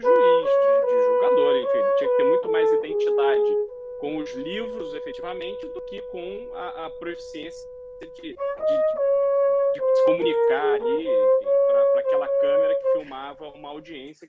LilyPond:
\new Staff \with { instrumentName = "horn" } { \time 4/4 \tempo 4 = 147 b'4 cis''4 b'2 | cis''4 b'4 a'4 gis'4~ | gis'4 b'2.~ | b'1~ |
b'1~ | b'8 cis''8 dis''4 cis''2 | c''4 ais'4 gis'8 ais'8 c''4 | cis''4. c''8 cis''4. c''8 | }